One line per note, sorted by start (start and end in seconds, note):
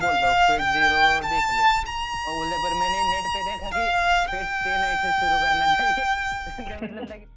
0.00 0.58 F5
0.58 1.20 G5
1.22 1.84 A5
1.86 3.71 A#5
3.71 4.27 F5
4.27 6.75 G5